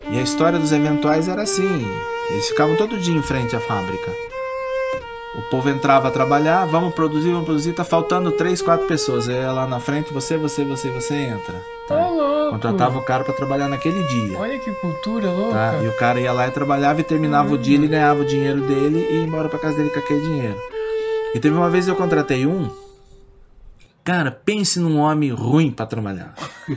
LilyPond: \new Staff \with { instrumentName = "violin" } { \time 4/4 \tempo 4 = 84 d'2 g'8 ais'4 a'8 | ais'2 c''4 ais'4~ | ais'2. gis'4 | g'8 gis'8 ais'2.~ |
ais'2 c''4 cis''4 | c''1~ | c''4 a'4 g'8 a'8 b'4~ | b'4 a'4 g'2 | }